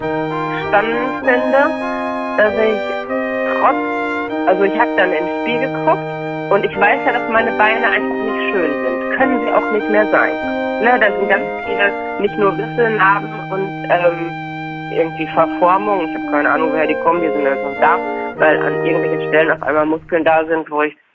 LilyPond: <<
  \new Staff \with { instrumentName = "trumpet" } { \time 4/4 \tempo 4 = 98 g''2 gis''2 | g''4 dis''4 f''4 g''4~ | g''2. f''4 | g''4 dis''2 f''4 |
g''2 f''2 | g''1~ | g''1 | f''2 dis''2 | }
  \new Staff \with { instrumentName = "horn" } { \time 4/4 ais'2 dis''2 | d''4 c''4 ais'2~ | ais'2.~ ais'8 gis'8 | g'2 c''4 ais'4~ |
ais'4 c''2 ais'4~ | ais'1~ | ais'2. c''4~ | c''4 ais'8 gis'8 g'2 | }
  \new Staff \with { instrumentName = "trombone" } { \time 4/4 dis'8 f'8 g'8 f'8 dis'4 f'4 | g'2 f'4 dis'4~ | dis'2. d'4~ | d'4 dis'8 f'8 g'4 f'4 |
dis'2. d'4 | dis'1~ | dis'1~ | dis'4 d'4 ais2 | }
  \new Staff \with { instrumentName = "tuba" } { \time 4/4 dis4 dis'8 d'8 c'2 | b4 c'4 d'4 dis'4~ | dis'4 dis2 ais4 | b4 c'2 d'4 |
dis'4 c'4 gis4 ais4 | dis1~ | dis4 dis'4. d'8 c'8 ais8 | gis4 ais4 dis2 | }
>>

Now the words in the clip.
spannend finde? Dass ich trotz, also ich habe dann ins Spiel geguckt und ich weiß ja, dass meine Beine einfach nicht schön sind. Können sie auch nicht mehr sein. Ne, da sind mhm. ganz viele, nicht nur Risse, Narben und ähm, irgendwie Verformungen. Ich habe keine Ahnung, woher die kommen, die sind einfach da, weil an irgendwelchen Stellen auf einmal Muskeln da sind, wo ich